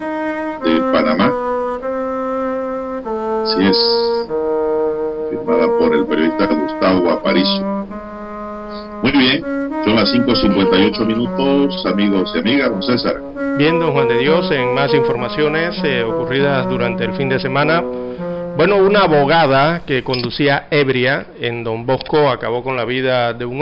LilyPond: \new Staff \with { instrumentName = "bassoon" } { \time 4/4 \tempo 4 = 99 dis'4 c'4 b4 c'4~ | c'4 a4 ais4 dis4~ | dis4 ais4 dis'2 | g4 gis2~ gis8 cis'8 |
dis'8 cis'8 c'8 ais8 gis8 fis4 gis8~ | gis8 cis4. cis'8 b8 ais8 fis8 | b8 ais8 gis4 fis8 e8 fis4~ | fis4 b,4 f4 fis4 | }